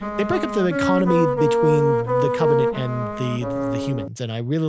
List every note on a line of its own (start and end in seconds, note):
0.00 0.68 G#3
0.69 1.03 C#4
1.05 1.36 B3
1.36 2.04 A#3
2.05 2.38 B3
2.38 2.71 A#3
2.71 3.39 G#3
3.39 4.07 C#3